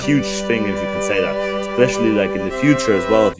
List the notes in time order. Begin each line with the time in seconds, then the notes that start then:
0.00 G3 G4 B4 D5
2.49 C4 C5 E5
2.93 B4